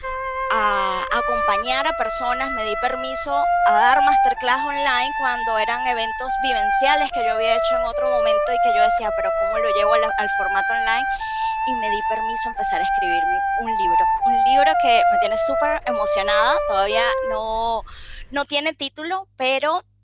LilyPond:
\new Staff \with { instrumentName = "flute" } { \time 4/4 \tempo 4 = 110 c''2 d''4 e''4~ | e''2 f''4 g''4 | a''2.~ a''8 g''8~ | g''4 f''8 e''4 d''4 f''8~ |
f''8 e''4 d''4 g''4.~ | g''8 a''2~ a''8 g''4~ | g''4 a''4 g''4 f''4 | e''4 d''2 c''4 | }